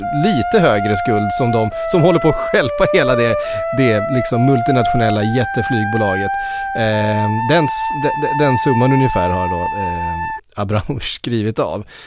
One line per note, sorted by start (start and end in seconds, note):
0.00 1.70 F5
1.70 2.57 E5
2.59 3.43 D5
3.43 4.30 E5
4.30 5.17 F5
5.18 6.91 G5
6.91 10.39 A5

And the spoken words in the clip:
lite högre skuld som de, som håller på att stjälpa hela det, det liksom multinationella jätteflygbolaget. Eh, den, s- de- de- den summan ungefär har då eh, Abramovic skrivit av